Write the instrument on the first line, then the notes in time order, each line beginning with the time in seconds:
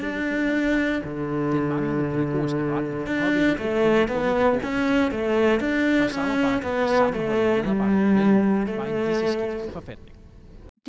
cello
0.00 D4
1.04 D3
3.06 D4
3.58 A3
4.08 B3
4.62 C#4
5.11 A3
5.60 D4
6.11 C#4
6.62 B3
7.12 A3
7.65 G3
8.66 A3